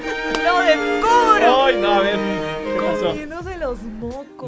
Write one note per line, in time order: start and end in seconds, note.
0.00 0.53 D#4
0.00 0.52 D#4
0.00 0.77 A#4
0.00 0.54 G5
0.52 1.04 A#3
0.52 1.06 D4
0.52 1.04 F5
0.77 1.04 G#4
1.04 1.54 B3
1.04 1.60 D#4
1.04 1.32 F#4
1.04 1.57 D#5
1.32 1.59 G#4
1.54 1.81 A#3
1.54 2.08 F4
1.54 2.11 D5
1.61 2.90 A#4
1.84 2.10 G#3
2.08 2.37 G3
2.08 3.14 D#4
2.08 2.63 D#5
2.37 2.63 D#3
2.63 3.15 G#3
2.63 3.16 C5
2.90 3.17 G#4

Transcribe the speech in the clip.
lo descubro. Ay, no, a ver. ¿Qué pasó? Comiéndose los mocos.